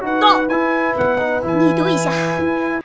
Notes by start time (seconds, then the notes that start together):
0.00 D#4 F#4 B4 F#5
0.48 E4 G#5
0.96 B3 F#5
1.18 D#4
1.41 E3 E4 G#5
2.38 E4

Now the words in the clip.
到，你读一下。